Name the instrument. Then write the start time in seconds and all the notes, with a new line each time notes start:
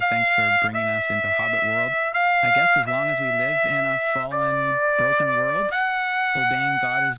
trumpet
0.00 F5
0.73 E5
2.13 F5
2.86 E5
4.31 D5
5.71 F#5